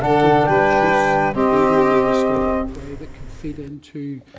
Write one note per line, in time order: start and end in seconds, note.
0.00 0.46 D3
0.00 1.33 D4
0.00 0.48 A4
0.00 0.45 F#5
0.45 1.34 G3
0.45 1.33 B4
0.45 1.34 G5
1.33 2.67 C4
1.33 2.68 C4
1.33 2.67 G4
1.33 2.68 D#5